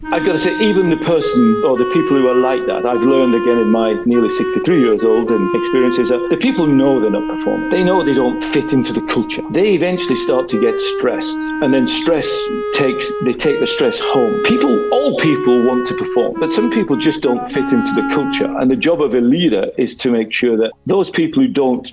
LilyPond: \new Staff \with { instrumentName = "clarinet" } { \time 4/4 \tempo 4 = 103 dis'2 gis'4 fis'4~ | fis'4 f'2 fis'4 | gis'8 fis'8 f'2 dis'4~ | dis'1~ |
dis'4 f'4 g'4 dis'4~ | dis'4 gis'2 ais'4 | gis'2 fis'2 | e'4 dis'8 cis'16 b16 cis'2 | }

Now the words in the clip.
I've got to say, even the person or the people who are like that, I've learned again in my nearly 63 years old and experiences that the people know they're not performing. They know they don't fit into the culture. They eventually start to get stressed, and then stress takes they take the stress home. People, all people want to perform, but some people just don't fit into the culture. And the job of a leader is to make sure that those people who don't